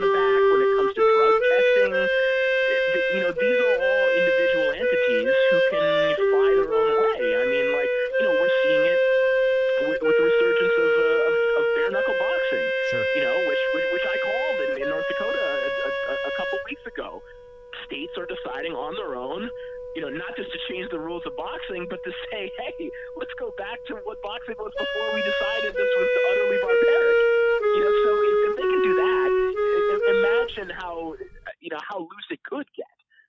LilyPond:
\new Staff \with { instrumentName = "clarinet" } { \time 4/4 \tempo 4 = 63 g'4 a'8 b'8 c''4. b'8 | c''4 b'8 c''8 d''8 g'8 a'8 b'8~ | b'8 c''2 ais'4.~ | ais'8 c''2. cis''8~ |
cis''4. b'2~ b'8~ | b'1~ | b'2 cis''4 b'4 | ais'4 gis'4 fis'4 gis'8 ais'8 | }